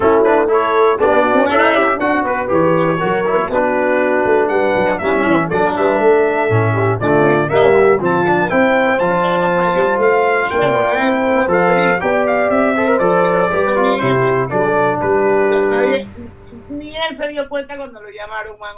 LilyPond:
<<
  \new Staff \with { instrumentName = "trumpet" } { \time 4/4 \tempo 4 = 120 a'8 b'8 cis''4 d''4 e''4 | fis''8 b'8 cis''2 b'4~ | b'4 fis''4 e''4 d''8 e''8~ | e''2 d''4 e''4 |
a''4 g''4 a''2 | f''4 g''2 f''4 | g''8 f''8 e''4 d''2 | c''4 d''4 b'2 | }
  \new Staff \with { instrumentName = "horn" } { \time 4/4 e'4 a'4 g'8 fis'8 e'4 | d'8 b'4. ais'4 fis'4~ | fis'4 b'4 e'4 a'8 b'8 | a'4. g'8 f'4 g'4 |
f'4 c''2.~ | c''4 d''4 c''2 | d''4. c''4. b'4 | g'4 a'4 g'2 | }
  \new Staff \with { instrumentName = "trombone" } { \time 4/4 cis'8 d'8 e'4 d'4 a'8 g'8 | fis'4 g'4 fis'8 e'8 d'4~ | d'2 cis'4 d'4~ | d'4 cis'4 a4 ais4 |
c'8 d'8 e'4 f'2~ | f'2 e'4 a'4 | g'4. a'16 ais'16 a'4 g'8 f'8 | e'4 d'2. | }
  \new Staff \with { instrumentName = "tuba" } { \time 4/4 a2 b4 cis'4 | d'8 b8 e4 fis4 b4~ | b8 a8 g8 fis8 g8 e8 fis8 g8 | a4 a,4 d4 g4 |
f4 c'4 f4. g8 | a4 ais4 c'4 f4 | b4 c'4 f4 g4 | c4 fis4 g2 | }
>>